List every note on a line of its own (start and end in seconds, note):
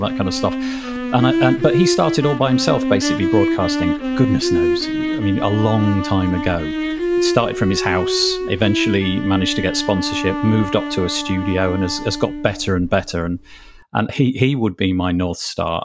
0.02 0.82 C4
0.82 1.18 B3
1.18 1.58 E4
1.60 2.00 F4
2.01 2.19 E4
2.19 2.39 D4
2.41 3.00 C4
3.00 3.19 D4
3.19 3.58 E4
3.58 3.98 D4
3.99 4.39 C4
4.40 4.80 F4
4.80 5.20 D#4
5.20 6.57 D4
6.57 6.97 D#4
6.98 7.38 F4
7.39 8.59 F#4
8.61 8.99 E4
8.99 12.79 D4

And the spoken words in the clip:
that kind of stuff. And, I, and but he started all by himself, basically broadcasting. Goodness knows, I mean, a long time ago. Started from his house, eventually managed to get sponsorship, moved up to a studio, and has, has got better and better. And and he he would be my north star.